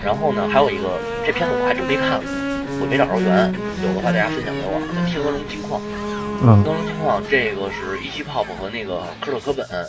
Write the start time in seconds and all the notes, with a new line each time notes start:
0.01 G#3
0.89 A#3
1.33 B3
1.76 C4
2.23 C#4
2.65 C#3
3.09 F#3
3.56 G#3
3.76 F#3
4.01 F3
4.20 D#3
4.44 C#3
4.66 D#3
4.91 F3
5.15 C#3
5.34 G#3